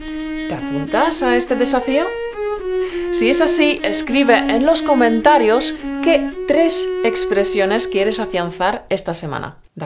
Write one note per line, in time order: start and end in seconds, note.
0.00 0.58 D#4
0.58 0.87 C#4
0.87 1.16 D#4
1.18 1.47 F4
1.48 1.77 C#4
1.78 2.33 A#4
2.33 2.60 G#4
2.60 2.88 F#4
2.91 3.77 F4
3.78 4.06 D#4
4.06 4.64 C#4
4.65 5.22 D#4
5.24 5.49 E4
5.49 5.77 D#4
5.80 6.32 C#4
6.32 8.62 F#4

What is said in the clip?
¿Te apuntas a este desafío? Si es así, escribe en los comentarios qué tres expresiones quieres afianzar esta semana. ¿De